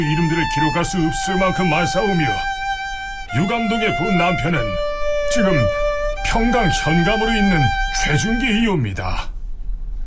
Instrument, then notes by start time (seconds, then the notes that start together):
violin
0.00 A5
0.81 G5
3.28 F5
4.54 D5
6.15 G5